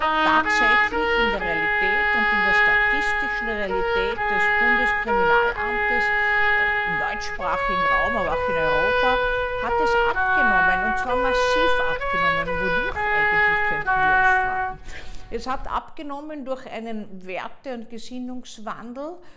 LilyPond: \new Staff \with { instrumentName = "oboe" } { \time 4/4 \tempo 4 = 130 dis'4 gis'4 ais'4 gis'4~ | gis'1 | ais'4 gis'2 ais'4 | gis'1 |
cis''2 b'2~ | b'4 ais'4 fis'2 | b'2 cis''4 b'4 | gis'2 fis'2 | }